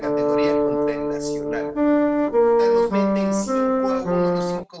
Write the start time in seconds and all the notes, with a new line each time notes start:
0.00 D3
1.74 D4
2.31 A#3
2.89 G3
3.45 C4
4.04 F3